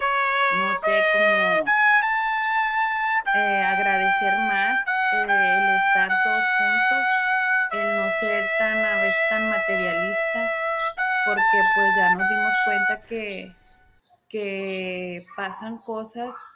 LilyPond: \new Staff \with { instrumentName = "trumpet" } { \time 4/4 \tempo 4 = 148 cis''2 dis''2 | gis''4 a''2. | g''1 | fis''4 g''2 fis''4~ |
fis''2. e''4~ | e''1~ | e''2. fis''4 | a''2 fis''2 | }